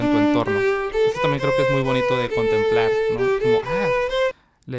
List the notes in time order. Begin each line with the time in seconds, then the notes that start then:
0.00 D4
0.45 G4
0.92 A4
1.14 B4
1.38 C5
1.83 B4
2.30 A4
3.17 G4
3.40 A4
3.65 B4
4.09 C5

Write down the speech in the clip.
en tu entorno? Eso también creo que es muy bonito de contemplar, ¿no? Como, ah, le